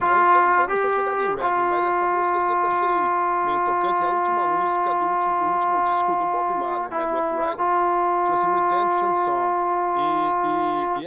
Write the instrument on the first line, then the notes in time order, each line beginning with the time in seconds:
trombone
0.00 F4
0.68 G4
1.41 F4
6.90 E4
7.57 F4